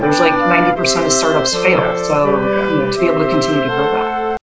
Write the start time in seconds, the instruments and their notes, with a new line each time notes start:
0.00 bassoon B3, clarinet D4, oboe D5, flute G5
0.39 flute F5
0.74 bassoon C4, clarinet G4, oboe C5, flute E5
1.51 bassoon F3, clarinet A4, flute D5
2.22 bassoon G3, clarinet G4, oboe B4
2.95 bassoon C4, oboe C5, flute E5
3.65 bassoon A3, clarinet A4, flute F#5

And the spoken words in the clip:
There's like 90% of startups fail. Yeah. So, yeah. you know, to be able to continue to grow that.